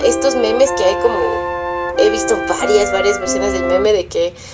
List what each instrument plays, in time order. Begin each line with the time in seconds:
0.00 tuba E4, trombone G4, horn C5, trumpet G5
0.64 trombone F4, tuba F4, trumpet A5
1.95 tuba E4, trombone G4, trumpet G5
2.58 tuba B3, horn D5, trumpet F5
3.20 tuba C4, horn C5, trumpet E5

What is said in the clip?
Estos memes que hay como, he visto varias, varias versiones del meme de que